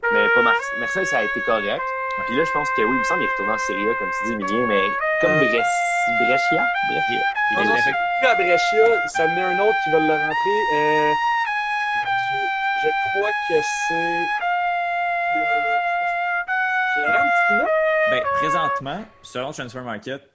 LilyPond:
\new Staff \with { instrumentName = "trumpet" } { \time 4/4 \tempo 4 = 102 ais'4 cis''2 c''4~ | c''2.~ c''8 cis''8~ | cis''8 dis''4 f''2 g''8~ | g''8 gis''4 f''2 g''8~ |
g''4. ais''2 gis''8~ | gis''8 g''2 gis''4.~ | gis''8 f''2.~ f''8 | fis''4 f''4 dis''4 cis''4 | }